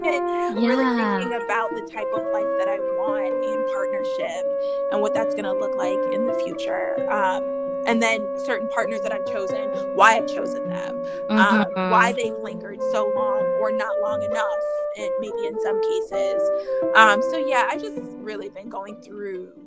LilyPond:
\new Staff \with { instrumentName = "horn" } { \time 4/4 \tempo 4 = 108 f'4 ais'2~ ais'8 c''8 | cis''4 c''2~ c''8. cis''16~ | cis''4.~ cis''16 c''2 cis''16~ | cis''1~ |
cis''1~ | cis''2. c''4~ | c''4 d''2 c''8 ais'8 | a'4 d''4 c''2 | }